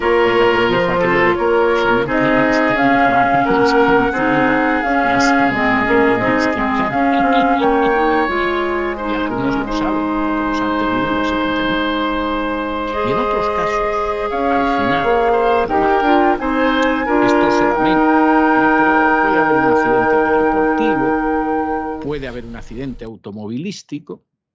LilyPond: <<
  \new Staff \with { instrumentName = "flute" } { \time 4/4 \tempo 4 = 87 cis''4 c''4 cis''4 dis''4 | f''4 fis''2 f''4 | dis''2 f''4 g''4 | gis''1~ |
gis''2~ gis''8. dis''4~ dis''16~ | dis''8. f''2 g''4 gis''16~ | gis''4.~ gis''16 g''2~ g''16~ | g''1 | }
  \new Staff \with { instrumentName = "oboe" } { \time 4/4 ais'4. a'8 ais'4 gis'4~ | gis'4 ais'4 gis'2~ | gis'2. cis''4~ | cis''4 c''8 ais'8 c''2~ |
c''1~ | c''8. cis''4. c''8 ais'4 c''16~ | c''8. ais'2.~ ais'16~ | ais'1 | }
  \new Staff \with { instrumentName = "clarinet" } { \time 4/4 f'2. dis'4 | cis'2 dis'4 cis'4 | c'8 cis'8 dis'8 c'8 cis'4. dis'8 | f'4 dis'8 cis'8 dis'2~ |
dis'2~ dis'8. gis'4~ gis'16~ | gis'2~ gis'8. g'8 f'8 dis'16~ | dis'8. f'4 dis'2~ dis'16~ | dis'1 | }
  \new Staff \with { instrumentName = "bassoon" } { \time 4/4 ais4 f4 ais4 c'4 | cis'4 ais4 c'4 cis'4 | gis8 ais8 c'8 gis8 cis'8 c'8 ais4 | gis1~ |
gis1~ | gis8. cis'4 ais4 dis'8 d'8 c'16~ | c'8. d'4 dis'2~ dis'16 | dis1 | }
>>